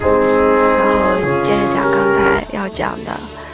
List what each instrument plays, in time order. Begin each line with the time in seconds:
0.00 tuba G#3, trombone C4, horn D#4, trumpet G#4
1.21 tuba C#3, trombone C#4, horn F4
1.80 horn G4, trumpet A#4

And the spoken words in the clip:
然后接着讲刚才要讲的，